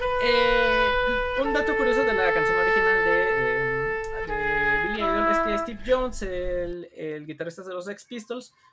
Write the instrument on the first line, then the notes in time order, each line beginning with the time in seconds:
oboe
0.00 B4
1.44 A4
4.28 G#4
4.98 E4